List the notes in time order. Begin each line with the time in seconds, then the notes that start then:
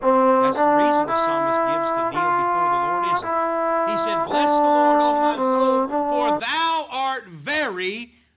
0.01 C4
0.55 D4
1.07 E4
2.14 F4
3.22 E4
4.31 D4
5.35 C4
5.88 D4